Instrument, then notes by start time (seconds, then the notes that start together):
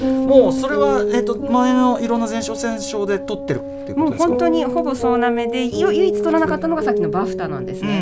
tuba
0.00 C4
0.70 G#3
1.38 C#4
4.27 B3
4.99 A#3
5.71 G#3
6.44 F#3
6.78 G#3
7.14 F#3